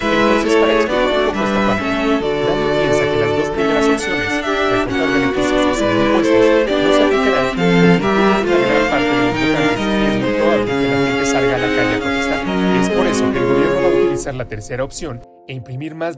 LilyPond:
<<
  \new Staff \with { instrumentName = "violin" } { \time 4/4 \tempo 4 = 135 e''4 cis''4 d''4 e''4~ | e''4 d''2. | e''4 fis''4 e''4 fis''4 | d''2 c''4 d''4 |
e''4 f''4 e''4 f''4~ | f''4 g''8 f''8 dis''4 c''4 | f''2 fis''4 f''4 | dis''2 cis''2 | }
  \new Staff \with { instrumentName = "violin" } { \time 4/4 b'4 a'8 gis'8 fis'4 b'4 | a'1~ | a'2 g'4 fis'4~ | fis'4 b'4 a'4 g'4~ |
g'4 a'4 ais'4 c''4 | ais'2. gis'4~ | gis'1 | ais'4 gis'8 fis'8 f'4 gis'4 | }
  \new Staff \with { instrumentName = "viola" } { \time 4/4 e'2 d'2 | cis'4 fis'2. | cis'4 d'2 cis'4 | d'4 e'2 d'4 |
c'2 g'4 f'8 dis'8 | d'4 dis'8 d'8 dis'2 | cis'2 dis'4 cis'4~ | cis'4 c'4 gis4 f'4 | }
  \new Staff \with { instrumentName = "cello" } { \time 4/4 gis4 a4 b8 a8 g4 | a4 d2. | a4 d'2 ais4 | b4 gis4 a4 b4 |
c'4 f4 g4 a4 | ais4 dis4 g4 gis4 | cis4 cis'4 c'4 cis'4 | fis4 gis4 cis2 | }
>>